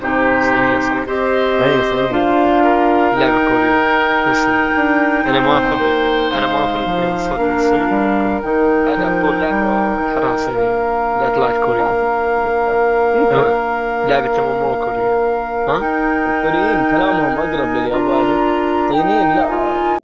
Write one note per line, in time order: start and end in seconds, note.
0.00 1.06 C3
0.00 1.05 D#4
0.00 1.06 G4
0.00 1.05 C5
1.06 2.10 C4
1.06 2.10 G4
1.06 2.63 C5
1.06 2.12 D#5
2.10 3.12 D4
2.10 3.15 F4
2.10 3.15 F5
2.63 5.23 A#4
3.12 4.70 D#4
3.12 7.37 D#4
3.12 6.30 G5
4.75 5.25 D4
5.23 5.77 C4
5.23 7.34 C5
5.78 6.30 A#3
6.30 6.85 G#3
6.30 8.41 F5
6.85 7.37 F3
7.36 7.89 A#3
7.36 8.42 D4
7.36 19.99 A#4
7.89 8.41 G3
8.41 8.96 D#3
8.41 10.53 D#4
8.41 10.52 G5
8.96 9.48 F3
9.49 9.98 G3
9.98 10.51 D#3
10.53 15.79 A#3
10.53 15.79 D4
10.53 15.79 F5
15.79 17.89 D#4
15.79 17.90 D#4
15.79 17.34 G5
17.34 17.87 G#5
17.89 18.96 D4
17.89 18.94 F4
17.89 18.93 A#5
18.93 19.47 D#4
18.93 19.99 D#4
18.93 19.45 G5
19.46 19.99 F4
19.46 19.99 G#5